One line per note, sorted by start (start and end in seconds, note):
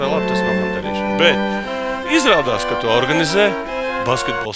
0.00 0.81 F#3
0.00 0.81 A3
0.00 0.83 C5
0.00 0.83 A5
0.81 1.63 G3
0.81 1.62 D4
0.81 1.63 B4
0.81 2.05 G5
1.63 2.03 C4
1.63 2.04 E4
1.63 2.42 C5
2.03 2.43 F4
2.03 2.85 F4
2.03 2.46 A5
2.42 2.85 B3
2.42 2.83 D5
2.42 3.65 G5
2.85 3.25 C4
2.85 3.06 D#4
2.85 3.24 C5
3.07 3.25 D4
3.24 3.65 C#4
3.24 3.86 E4
3.24 3.65 A#4
3.65 4.07 C4
3.65 4.07 C5
3.65 4.06 G#5
3.87 4.46 F4
4.07 4.46 A#3
4.07 4.46 C#5
4.07 4.46 F#5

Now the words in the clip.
vai labi, tas nav man darīšana. Bet izrādās, ka to organizē Basketbola